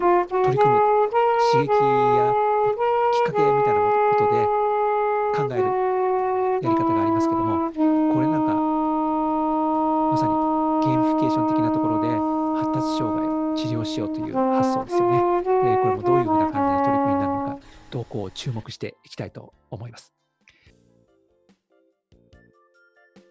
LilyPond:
\new Staff \with { instrumentName = "saxophone" } { \time 4/4 \tempo 4 = 109 f'8 fis'8 gis'4 ais'4 gis'4~ | gis'4 ais'4 gis'2~ | gis'2 fis'2 | e'2 dis'2~ |
dis'1~ | dis'1~ | dis'2 c'4 f'4 | fis'4 f'8 dis'8 cis'2 | }